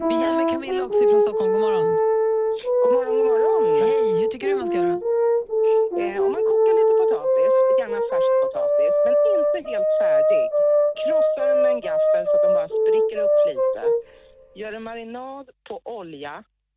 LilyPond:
\new Staff \with { instrumentName = "horn" } { \time 4/4 \tempo 4 = 137 e'4. fis'8 gis'4 a'4~ | a'2 b'4 a'4~ | a'2 g'8 f'4 ais'8~ | ais'8 a'4 f'8 g'8 a'4.~ |
a'8 c''4. ais'8 c''4 d''8~ | d''2 dis''2 | d''4 dis''4 d''4 dis''4 | d''4 a'4 d''4 c''8 ais'8 | }